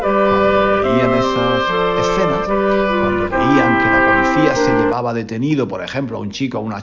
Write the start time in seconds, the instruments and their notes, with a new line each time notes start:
0.00 bassoon G3, clarinet G4, oboe B4, flute D5
0.81 bassoon C4, oboe C5, flute E5
1.23 flute D5
1.67 bassoon F3, clarinet A4
2.46 bassoon G3, clarinet G4, oboe B4
2.88 clarinet F4
3.30 bassoon C3, clarinet E4, oboe G4, flute C5
4.14 bassoon C4
4.53 bassoon A#3, clarinet D4